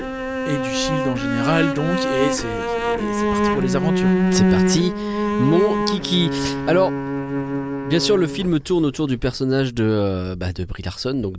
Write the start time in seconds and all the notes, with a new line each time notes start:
0.00 C4
1.16 C#4
1.76 C4
2.40 A#3
2.98 G#3
3.57 F#3
4.78 G#3
5.98 C#3